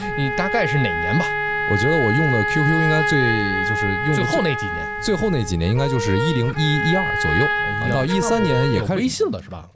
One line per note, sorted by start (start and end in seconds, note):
0.00 5.75 G#4
5.75 6.52 A#4
6.55 8.08 G#4
8.08 8.83 A#4